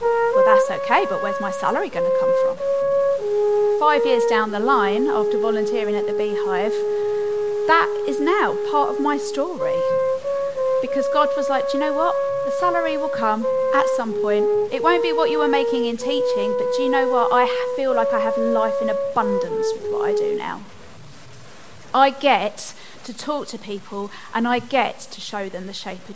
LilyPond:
\new Staff \with { instrumentName = "horn" } { \time 4/4 \tempo 4 = 94 ais'8 c''8 cis''2 c''4 | cis''4 gis'4 ais'4 gis'4~ | gis'1~ | gis'2. c''4 |
cis''8 c''8 cis''2.~ | cis''4 c''4 gis'4 ais'4~ | ais'4 b'2. | cis''2 b'8 a'8 gis'4 | }